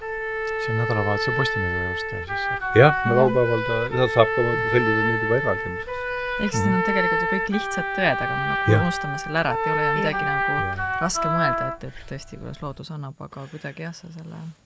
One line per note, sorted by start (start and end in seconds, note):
0.00 2.27 A4
2.27 2.60 G4
2.60 3.25 F#4
3.26 3.90 B4
3.90 5.85 A4
5.86 6.52 B4
6.52 7.50 A4
7.51 9.46 G4
9.47 10.11 A4
10.11 10.76 G4
10.76 11.09 F#4
11.13 11.79 E4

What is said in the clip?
see on nädalavahetuse Postimehe alustaja, siis saab. jah, me laupäeval ta, ta saab ka sõlmida nüüd juba eraldi muuseas ehk siis need on tegelikult ju kõik lihtsad tõed, aga me nagu ja. unustame selle ära, et ei ole ju midagi ja. nagu ja. raske mõelda, et, et tõesti, kuidas loodus annab, aga kuidagi jah, sa selle